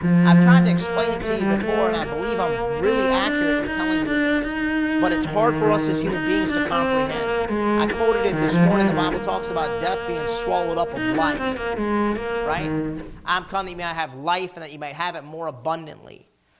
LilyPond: \new Staff \with { instrumentName = "cello" } { \time 4/4 \tempo 4 = 148 f2 ais4 a8 g8 | a4 ais2 c'4 | d'4 dis'4 d'4 dis'4~ | dis'4 dis2 dis'4 |
d'8 c'4 ais4 gis4 ais8~ | ais8 dis8 f8 g8 dis8 ais4.~ | ais2. dis'8 d'8 | c'8 ais8 gis4 ais4 dis4 | }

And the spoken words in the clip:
I've tried to explain it to you before, and I believe I'm really accurate in telling you this. But it's hard for us as human beings to comprehend. I quoted it this morning. The Bible talks about death being swallowed up of life, right? I'm come that you may have life and that you might have it more abundantly.